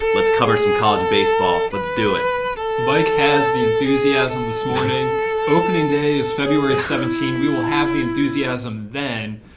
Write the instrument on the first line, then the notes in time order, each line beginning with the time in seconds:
violin
0.00 A4
0.43 G#4
0.84 A4
1.70 B4
2.56 A4
3.85 G#4
4.27 A4
6.42 G#4
6.90 E4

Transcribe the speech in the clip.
Let's cover some college baseball. Let's do it. Mike has the enthusiasm this morning. Opening day is February 17. We will have the enthusiasm then.